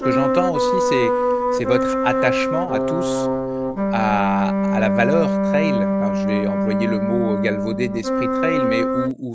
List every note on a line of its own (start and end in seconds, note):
0.00 0.52 C4
0.52 1.59 B3
1.63 2.66 C4
2.66 3.73 C3
3.75 8.02 G3
8.02 9.09 C4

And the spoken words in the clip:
que j'entends aussi, c'est, c'est votre attachement à tous à, la valeur trail, je vais employer le mot galvaudé d'esprit trail, mais où,